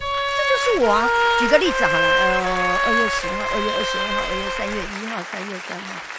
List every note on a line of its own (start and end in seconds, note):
0.00 0.80 C#5
0.81 1.62 A#4
1.64 2.43 C5
2.43 3.22 C#5
3.22 4.84 C5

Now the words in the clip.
我啊！举个例子好了，呃，二月十号、二月二十二号、二月三月一号、三月三号